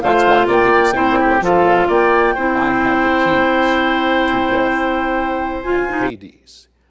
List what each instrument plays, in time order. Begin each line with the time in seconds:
0.00 bassoon A3, clarinet F4, oboe C5, flute F5
0.47 bassoon A#3, oboe D5, flute G5
0.92 bassoon C4, clarinet E4, oboe C5
1.20 oboe G4
1.41 bassoon F3, clarinet F4, oboe A4, flute F5
1.87 bassoon A#3, oboe D5, flute G5
2.34 bassoon C4, clarinet E4, oboe C5
5.62 clarinet F4, bassoon F4, flute G#5
5.88 clarinet D#4